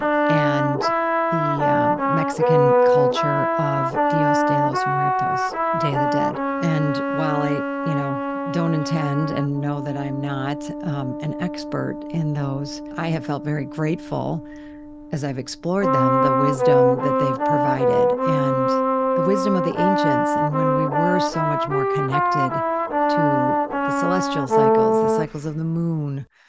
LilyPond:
\new Staff \with { instrumentName = "trombone" } { \time 4/4 \tempo 4 = 76 d'4 e'4 d'8 cis'8 b4 | e'4 d'4 fis'4 e'8 d'8 | cis'1 | d'1~ |
d'1 | c'4 b8 c'8 d'8 b8 c'4~ | c'4 d'4 c'8 d'8 e'8 g'8 | f'8 e'8 d'4 cis'4 a4 | }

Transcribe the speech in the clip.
and the um, Mexican culture of Dios de los Muertos, Day of the Dead. And while I, you know, don't intend and know that I'm not um, an expert in those, I have felt very grateful as I've explored them, the wisdom that they've provided. And the wisdom of the ancients and when we were so much more connected to the celestial cycles, the cycles of the moon,